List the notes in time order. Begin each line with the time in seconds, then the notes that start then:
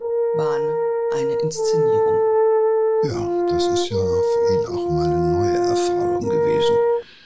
0.00 A#4
1.54 A4
3.10 F4
3.90 A#4
4.68 F4
6.23 A#4